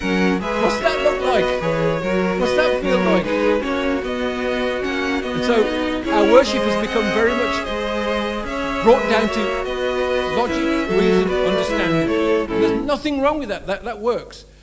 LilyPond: <<
  \new Staff \with { instrumentName = "violin" } { \time 4/4 \tempo 4 = 149 fis''4 e''2 dis''4 | cis''2 dis''4 cis''4 | b'4 cis''4 dis''2 | fis''4 dis''2 cis''4 |
dis''4 fis''4 e''4 dis''4~ | dis''4 e''2. | dis''2 e''2 | d''4 e''4 cis''4 a'4 | }
  \new Staff \with { instrumentName = "violin" } { \time 4/4 ais'4 b'4 cis''4 b'4~ | b'4 ais'4 b'4 ais'4 | gis'4 fis'2.~ | fis'2. gis'8 ais'8 |
c''4 dis''4 cis''4 c''4~ | c''4 cis''4 b'4 cis''4 | b'2. a'4 | b'2 a'4 e'4 | }
  \new Staff \with { instrumentName = "viola" } { \time 4/4 cis'4 gis'4 fis'2 | gis'4 fis'2~ fis'8 e'8 | dis'4 cis'4 b2 | cis'4 b4 dis'4 e'4 |
gis'1~ | gis'2. fis'4~ | fis'2 e'4 fis'4~ | fis'4 e'2 cis'4 | }
  \new Staff \with { instrumentName = "cello" } { \time 4/4 fis4 gis4 ais4 b4 | e4 fis4 b4 fis4 | gis4 ais4 b2 | ais4 b2 cis'4 |
gis4 c'4 cis'4 gis4~ | gis4 cis'4 gis4 ais4 | b2 cis'4 fis4 | b8 a8 gis8 e8 a4 a,4 | }
>>